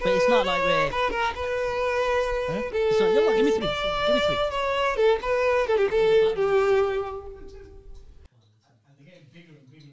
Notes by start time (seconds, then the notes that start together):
0.00 B4
0.43 C#5
0.91 B4
1.10 A#4
1.35 B4
2.72 A4
3.61 D5
4.50 C#5
4.96 A4
5.21 B4
5.67 A4
5.77 G4
5.90 A4
6.35 G4